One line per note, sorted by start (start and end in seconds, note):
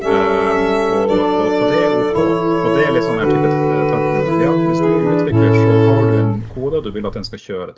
0.00 1.07 G3
0.00 1.06 C#4
0.00 4.77 A4
0.00 1.05 E5
1.06 2.14 F#3
1.06 2.11 D4
1.06 2.13 D5
2.11 3.19 E3
2.11 3.16 E4
2.11 3.20 C#5
3.19 4.23 D3
3.19 4.23 F#4
3.19 5.30 B4
4.23 5.29 E3
4.23 5.02 E4
4.77 5.27 G#4
5.02 5.28 D4
5.27 6.35 A2
5.27 6.35 C#4
5.27 6.32 E4
5.27 6.36 A4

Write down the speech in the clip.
Um, og, og, og det er OK. Og det er litt sånn her type eh, tankegang at ja, hvis du er utvikler, så har du en kode du vil at den skal kjøre.